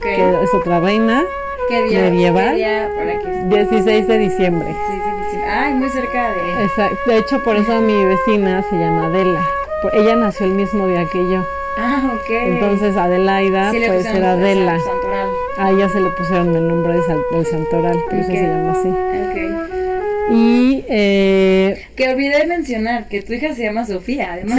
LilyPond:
\new Staff \with { instrumentName = "flute" } { \time 4/4 \tempo 4 = 93 ais'8 b'8 cis''4. b'8 ais'4 | gis'4 fis'2 gis'4~ | gis'4 cis''2. | c''4 gis'4 cis''4 dis''4 |
cis''1~ | cis''2 b'2 | cis''4. b'4. ais'4 | fis'2 e'8 fis'8 gis'4 | }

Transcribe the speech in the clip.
que es otra reina. ¿Qué día? medieval. ¿Qué día para que 16 de diciembre. Sí, sí, sí. Ay, muy cerca de. Exacto. De hecho, por eso mi vecina se llama Adela. Ella nació el mismo día que yo. Ah, ok. Entonces Adelaida Sí pusieron ser Adela. San- Santoral. A ella se le pusieron el nombre de sal- del santoral, por eso Ok. se llama así. Ok. Y eh, Que olvidé mencionar que tu hija se llama Sofía, además.